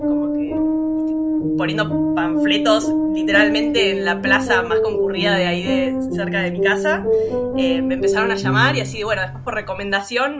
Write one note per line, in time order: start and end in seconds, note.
0.00 0.47 D4
0.50 1.40 D#4
1.40 1.87 D#3
1.89 2.32 D#4
2.32 2.79 D4
2.83 3.30 D#4
3.32 3.75 D4
3.75 4.21 G3
4.23 4.46 C4
4.46 4.68 A#3
4.68 4.91 A3
4.92 5.15 G3
5.15 5.62 F3
5.65 6.10 C4
6.10 6.56 F3
6.56 7.03 G3
7.03 7.27 A3
7.30 7.52 B3
7.52 7.99 C4
7.99 8.42 G3
8.42 8.89 C3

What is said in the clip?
como que poniendo panfletos literalmente en la plaza más concurrida de ahí de cerca de mi casa. Eh, me empezaron a llamar y así, bueno, después por recomendación